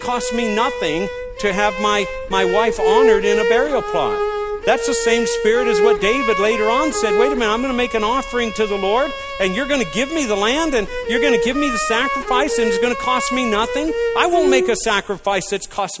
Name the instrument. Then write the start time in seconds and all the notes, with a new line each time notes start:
viola
0.00 B4
1.37 C5
2.31 A#4
2.78 A4
3.21 A#4
3.69 G#4
4.62 A#4
5.54 G#4
6.01 C#5
6.49 C5
6.91 G#4
7.40 C#5
10.87 B4
11.05 A#4
11.54 D#5
12.00 C#5
12.23 G#4
12.47 A#4
12.91 C#5
13.63 B4
13.87 A#4
14.31 F#4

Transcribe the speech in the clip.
cost me nothing to have my, my wife honored in a burial plot? That's the same spirit as what David later on said wait a minute, I'm going to make an offering to the Lord, and you're going to give me the land, and you're going to give me the sacrifice, and it's going to cost me nothing. I won't make a sacrifice that's cost